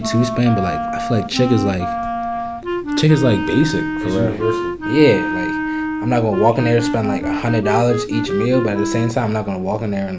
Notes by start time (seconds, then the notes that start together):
0.00 A3
0.43 A#3
1.32 C4
1.77 A#3
2.62 F4
2.83 D4
3.06 D#4
4.37 F4
4.77 D#4
6.29 F4
6.54 D#4
6.74 D4
6.99 C4
7.19 D4
7.41 D#4
7.61 G4
7.85 G#4
8.07 D4
8.26 G4
8.49 F4
8.69 E4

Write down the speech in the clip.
to spend, but like I feel like chick is like, chick is like basic for universal. Yeah, like I'm not gonna walk in there and spend like a hundred dollars each meal, but at the same time, I'm not gonna walk in there and